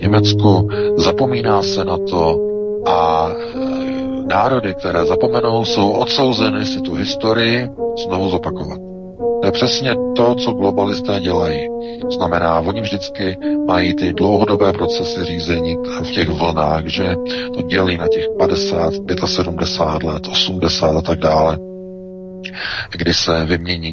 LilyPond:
\new Staff \with { instrumentName = "tuba" } { \time 4/4 \tempo 4 = 85 gis,4 gis4 g4 gis4 | ais4 c'4 cis'4 a4 | ais4 c'4 cis'4 ais4 | fis4 ais4 b2 |
ais4 b4 cis'4 d'4 | gis4 ais4 b4 fis4 | b4. a8 g4 fis4~ | fis1 | }